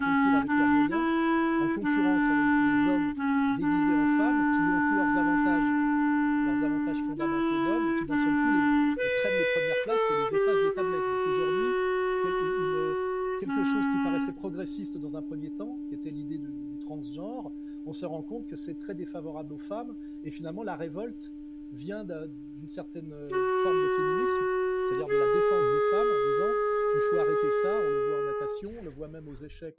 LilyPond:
\new Staff \with { instrumentName = "clarinet" } { \time 4/4 \tempo 4 = 67 cis'8 d'8 e'4 d'4. cis'8 | d'1 | e'4 d'4 b'4 a'8 g'8 | fis'2. cis'4 |
d'1~ | d'1~ | d'2 fis'2 | gis'1 | }